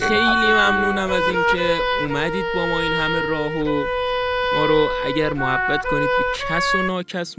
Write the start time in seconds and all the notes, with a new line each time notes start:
0.00 F#4
1.08 B4
1.33 A#4
1.56 B4
2.08 A#4
3.65 B4
5.36 F#4
5.84 B4
6.39 C#5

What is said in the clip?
really خیلی. ممنونم از اینکه اومدید با ما این همه راه و ما رو اگر محبت کنید به کس و ناکس